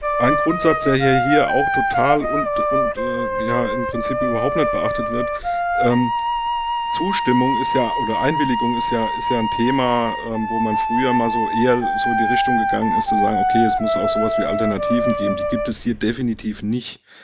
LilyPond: \new Staff \with { instrumentName = "flute" } { \time 4/4 \tempo 4 = 122 d''4 dis''4 f''4 g''4 | f''8 dis''8 d''4 c''2 | d''2. f''4 | ais''1~ |
ais''1~ | ais''4 a''2. | g''2 a''8 g''8 fis''4 | e''2 d''2 | }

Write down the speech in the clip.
ein Grundsatz, der hier, hier auch total und, und äh, ja im Prinzip überhaupt nicht beachtet wird, ähm, Zustimmung ist ja oder Einwilligung ist ja ist ja ein Thema, ähm, wo man früher mal so eher so in die Richtung gegangen ist zu sagen, okay, es muss auch sowas wie Alternativen geben. Die gibt es hier definitiv nicht.